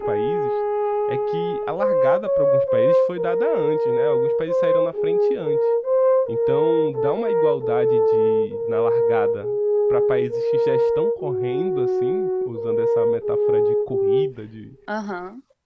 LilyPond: \new Staff \with { instrumentName = "horn" } { \time 4/4 \tempo 4 = 134 gis'1 | c''4 cis''4 c''4 ais'4~ | ais'2 c''4 gis'4 | ais'4 c''4 ais'4. a'8 |
ais'4 a'2 ais'4~ | ais'4 gis'2 ais'4~ | ais'4 fis'2. | ais'4. gis'4. g'4 | }